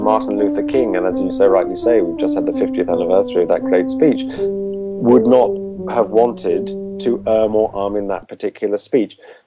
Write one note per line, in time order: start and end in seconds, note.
0.00 0.36 C4
0.36 0.72 D4
0.72 1.08 E4
1.10 1.45 C4
1.45 1.81 F4
1.81 2.17 E4
2.17 2.52 D4
2.52 2.88 C4
2.90 3.60 B3
3.60 4.32 C4
4.36 5.08 G3
5.08 5.41 A3
5.41 5.77 G3
5.77 6.48 F#3
6.48 7.21 G3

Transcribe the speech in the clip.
Martin Luther King, and as you so rightly say, we've just had the 50th anniversary of that great speech, would not have wanted to um or um in that particular speech.